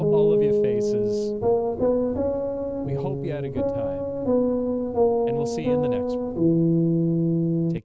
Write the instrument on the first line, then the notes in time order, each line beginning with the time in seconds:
tuba
0.00 G#3
1.41 A#3
1.79 B3
2.15 C#4
2.84 C#3
3.56 C#4
4.25 B3
4.94 A#3
5.64 B3
6.36 E3